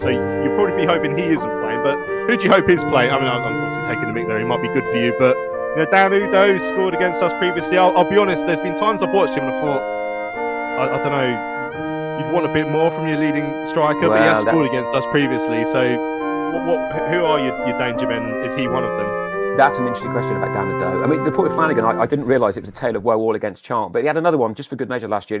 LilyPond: <<
  \new Staff \with { instrumentName = "trumpet" } { \time 4/4 \tempo 4 = 87 g'2 d''2 | f''2 c''2 | d''4 dis''4 f''4 g''4~ | g''4 gis''8 g''8 f''2~ |
f''4 g''2. | ais''2 g''2~ | g''4 f''4 dis''4 d''4~ | d''4 c''2 a'4 | }
  \new Staff \with { instrumentName = "horn" } { \time 4/4 d'2 a'4 ais'4~ | ais'2 a'4 c''4~ | c''8 ais'4 a'8 ais'2~ | ais'4 c''2 ais'4~ |
ais'1~ | ais'4 d''4 ais'2 | dis''4. d''4 c''4. | b'4 g'2~ g'8 f'8 | }
  \new Staff \with { instrumentName = "trombone" } { \time 4/4 ais2 d'4 g'4 | f'1~ | f'4 dis'4 d'4 dis'4~ | dis'2. d'4~ |
d'4 dis'2. | f'2 dis'4. f'8 | dis'8 d'8 c'8 d'8 dis'8 g'8 gis'4 | g'8 f'8 e'4 c'2 | }
  \new Staff \with { instrumentName = "tuba" } { \time 4/4 g,4 g4 fis4 g4 | d8 c8 d8 dis8 f4 a4 | ais4 c'4 ais4 dis'4 | d'4 c'4 gis4 ais4~ |
ais4 dis2 dis'4 | d'4 ais4 dis'4. d'8 | c'8 ais8 a8 b8 c'4 f4 | g4 c2 f4 | }
>>